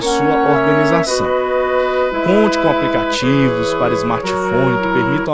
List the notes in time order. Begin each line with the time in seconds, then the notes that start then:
0.00 A#3 C#4 C#5 F#5
0.54 E5
1.05 B3 F#4 B4 D#5
2.11 G#3 E4 E5
3.19 E3 G#4 C#5
4.21 F#3 F#4 A#4
4.78 E4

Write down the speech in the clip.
sua organização. Conte com aplicativos para smartphone que permitam